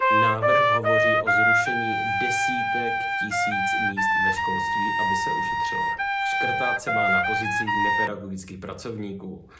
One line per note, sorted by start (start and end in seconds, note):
0.00 0.39 C5
0.41 0.83 D5
0.83 1.25 D#5
1.25 1.65 F5
1.65 3.30 G5
3.30 3.51 F5
3.51 3.92 G5
3.96 4.35 A5
4.35 5.98 A#5
5.98 6.81 G5
6.86 7.23 F5
7.23 7.43 G5
7.43 7.64 G#5
7.66 8.07 A#5